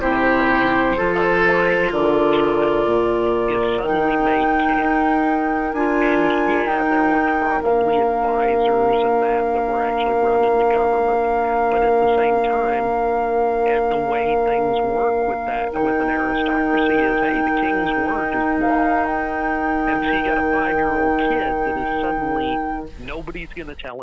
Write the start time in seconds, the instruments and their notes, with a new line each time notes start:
0.00 bassoon C3, clarinet E4, oboe G4, flute C5
0.96 bassoon F3, clarinet F4, oboe A4
1.91 bassoon D3, oboe A#4, flute D5
2.85 bassoon A#2
3.81 bassoon D#3, clarinet D#4, flute G5
4.77 bassoon D#4
5.72 bassoon D4, clarinet F4, flute G#5
6.65 bassoon D#4, clarinet D#4, flute G5
7.62 bassoon A#3, clarinet D4, flute F5
15.72 bassoon D#3, clarinet D#4, flute G5
18.10 bassoon D#4
18.60 flute F5
19.05 flute G5
20.01 bassoon D#3